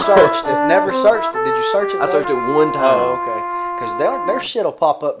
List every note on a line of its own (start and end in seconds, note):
0.01 0.44 E4
0.44 0.88 D4
0.88 1.11 C4
1.14 1.34 E4
1.34 1.78 A4
1.78 2.23 G4
2.23 4.45 F4